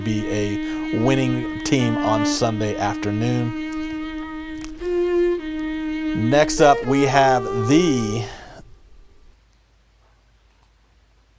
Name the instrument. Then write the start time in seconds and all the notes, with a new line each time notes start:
viola
0.00 D#4
1.78 D4
2.38 D#4
4.81 F4
5.39 D#4
6.57 A#4
6.84 G#4
7.11 G4